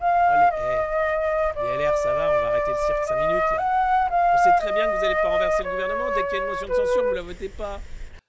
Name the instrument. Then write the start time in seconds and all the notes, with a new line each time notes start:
flute
0.00 F5
0.50 D#5
1.55 D5
3.06 D#5
3.57 F#5
4.09 F5
4.60 D#5
5.63 C#5
6.68 B4